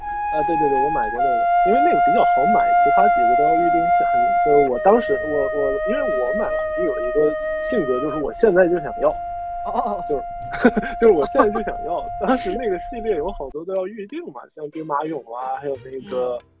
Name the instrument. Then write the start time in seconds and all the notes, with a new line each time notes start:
flute
0.00 G#5
1.17 F5
4.70 D#5
8.22 F5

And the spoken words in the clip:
啊，对对对，我买过那个，因为那个比较好买，其他几个都要预定，很就是我当时我我因为我买玩具有一个性格，就是我现在就想要，哦，就是就是我现在就想要，当时那个系列有好多都要预定嘛，像兵马俑啊，还有那个。